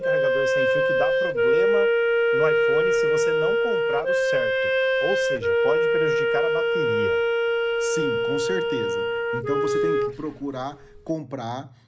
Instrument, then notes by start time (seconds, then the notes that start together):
clarinet
0.00 C5
1.34 A#4
4.03 C5
5.41 A#4
9.43 G#4